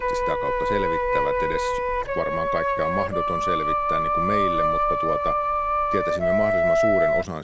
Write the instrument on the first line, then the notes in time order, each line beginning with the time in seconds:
flute
0.00 B4
2.06 C#5
3.10 D5
6.19 E5